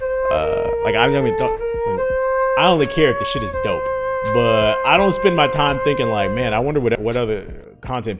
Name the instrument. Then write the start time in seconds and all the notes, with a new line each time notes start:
flute
0.00 C5
0.41 A#4
1.19 A4
1.59 A#4
1.97 C5
2.76 C#5
3.52 C5